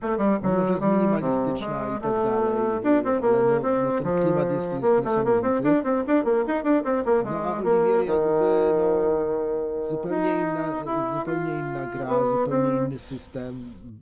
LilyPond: \new Staff \with { instrumentName = "bassoon" } { \time 4/4 \tempo 4 = 149 a8 g8 fis4 g4 c4 | gis4 a2 d'8 c'8 | ais4 c'4 f2 | ais8 a8 ais8 c'8 d'8 c'8 d'8 ais8 |
dis'8 d'8 c'8 ais8 gis4 ais4 | dis1~ | dis4 dis'2 e'4 | f'2 b4 c'4 | }